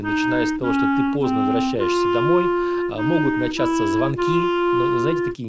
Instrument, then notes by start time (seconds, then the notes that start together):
clarinet
0.00 D#4
0.59 C#4
1.18 C4
1.76 F4
2.94 D#4
3.54 E4
4.15 F4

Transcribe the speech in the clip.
начиная с того, что ты поздно возвращаешься домой, а, могут начаться звонки, знаете, такие